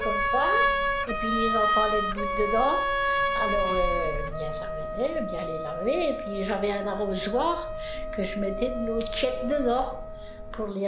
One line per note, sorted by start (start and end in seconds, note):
0.00 1.07 C#5
1.08 2.15 D#5
2.16 4.31 C#5
4.31 10.72 D#5